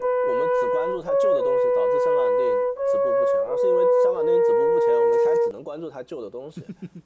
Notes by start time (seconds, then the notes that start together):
0.00 B4
1.05 C#5
1.38 B4
2.76 C#5
3.47 B4
4.15 A#4